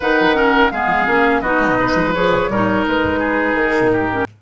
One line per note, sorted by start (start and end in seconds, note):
0.00 0.71 D#3
0.00 0.33 D#4
0.00 0.36 B4
0.00 0.70 F#5
0.33 0.69 C#4
0.33 0.72 A#4
0.70 1.07 G#3
0.70 1.06 B3
0.70 1.42 G#4
0.70 1.40 F5
1.06 1.41 A#3
1.06 1.42 C#4
1.40 1.95 B3
1.40 2.14 D#4
1.40 1.77 F#4
1.40 2.12 D#5
1.79 2.50 B4
1.96 2.14 G#3
2.13 2.49 F3
2.13 2.50 G#4
2.13 2.85 C#5
2.49 2.84 G3
2.49 4.12 D#4
2.49 3.19 A#4
2.87 3.53 G#3
2.87 3.58 B4
3.19 3.90 G#4
3.53 4.25 D#3
3.60 4.25 A#4
3.93 4.25 G4
4.12 4.25 C#4